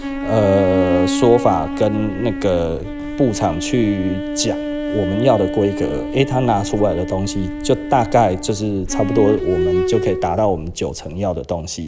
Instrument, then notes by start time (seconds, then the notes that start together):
viola
0.00 C#4
2.82 D4
8.89 C#4
9.38 F#4